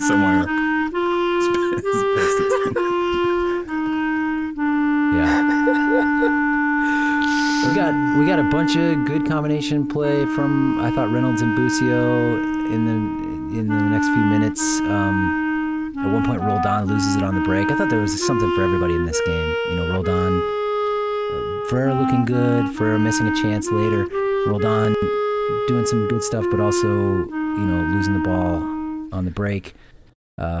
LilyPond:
\new Staff \with { instrumentName = "clarinet" } { \time 4/4 \tempo 4 = 66 d'8 dis'8 f'4 g'4 f'4 | dis'4 d'2.~ | d'2. dis'4~ | dis'2. d'4 |
dis'4. cis'8 b8 cis'8 dis'4 | f'4 ais'4 gis'2 | c'8 cis'8 dis'4 f'8 g'8 gis'4~ | gis'4 f'4 dis'2 | }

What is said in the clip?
somewhere is pissed at them. Yeah. We got we got a bunch of good combination play from I thought Reynolds and Busio in the in the next few minutes. Um, at one point, Roldan loses it on the break. I thought there was something for everybody in this game. You know, Roldan, uh, Ferreira looking good, Ferreira missing a chance later, Roldan doing some good stuff, but also you know losing the ball on the break. Uh,